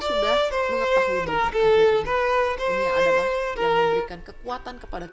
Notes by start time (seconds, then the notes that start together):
0.00 D5
0.51 C5
1.26 A#4
1.53 A4
2.05 B4
2.58 C5
3.55 A#4